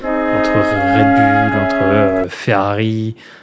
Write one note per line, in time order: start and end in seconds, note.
0.00 0.74 C4
0.00 0.75 D#4
0.00 2.24 G#4
0.00 0.75 D#5
0.75 2.23 C#4
0.75 1.49 C#4
0.75 1.49 F5
1.50 2.24 C#3
1.50 2.24 E5